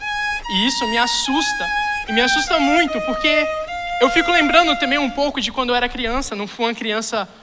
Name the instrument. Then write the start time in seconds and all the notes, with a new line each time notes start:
violin
0.00 G#5
0.43 A#5
1.25 G#5
2.06 G5
2.47 F5
2.87 D#5
3.67 F5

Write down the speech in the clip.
E isso me assusta, e me assusta muito, porque eu fico lembrando também um pouco de quando eu era criança, não fui uma criança